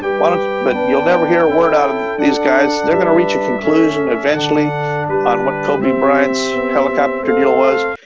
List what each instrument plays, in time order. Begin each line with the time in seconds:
0.00 tuba G3, trombone G4, horn B4, trumpet G5
0.72 tuba B3, trombone D4
1.46 tuba C#4, trombone E4, horn A4
2.16 tuba D4, trombone D4, trumpet F#5
2.89 tuba G3, horn B4, trumpet E5
3.60 tuba A3, trombone C#4, horn A4
4.33 tuba D3, trombone D4, trumpet F#5
5.08 tuba G3, horn G4, trumpet B4
5.80 trombone C4, tuba C4, trumpet E5
6.53 tuba B3
7.22 tuba A3, horn A4, trumpet F5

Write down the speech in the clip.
Why don't, but you'll never hear a word out of these guys. They're going to reach a conclusion eventually on what Kobe Bryant's helicopter deal was,